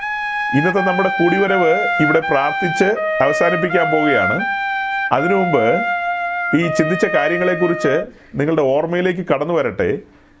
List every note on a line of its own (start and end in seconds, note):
0.00 0.73 G#5
0.75 1.47 G5
1.47 2.20 F5
2.22 2.95 G5
2.95 3.68 D#5
3.69 4.38 F5
4.38 5.11 G5
5.16 6.61 F5
6.61 8.08 D#5